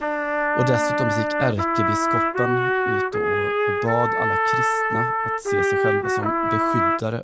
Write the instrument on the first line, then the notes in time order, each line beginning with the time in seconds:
trumpet
0.00 D4
1.57 E4
2.34 F#4
3.12 G#4
3.86 A4
5.45 G4
6.02 F#4
6.24 E4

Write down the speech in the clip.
Och dessutom gick ärkebiskopen ut och, och bad alla kristna att se sig själva som beskyddare